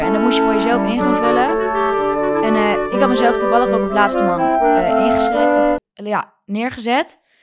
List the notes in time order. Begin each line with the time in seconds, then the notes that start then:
0.00 A3 C#4 E4 A4
0.71 G3
0.95 F#3 D4 A4 D5
1.19 D3 F#4
1.44 A3 E4 C#5
1.57 F#4
1.71 G4
1.91 D3 D5
2.19 F#4
2.32 E4
2.42 F#4
2.90 G3 G4 B4
3.11 A3 C5
3.39 B3 D5
3.63 G3 B4
3.88 C4 C5 E5
4.10 F4 D5 F5
4.34 E4 E5 G5
4.59 A#3 D4
4.81 A3 C4 F5
5.31 B3 D4 D5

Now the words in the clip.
En dat moest je voor jezelf in gaan vullen. En eh, ik had mezelf toevallig ook op laatste man eh ingeschreven, of ja, neergezet.